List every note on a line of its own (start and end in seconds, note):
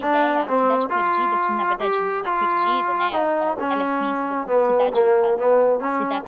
0.02 0.46 D4
0.47 0.89 C4
0.89 1.79 F4
1.79 2.24 G4
2.24 3.12 F4
3.12 3.57 D#4
3.59 4.47 C#4
4.47 4.92 B3
4.93 5.38 A#3
5.38 5.79 B3
5.79 6.24 C#4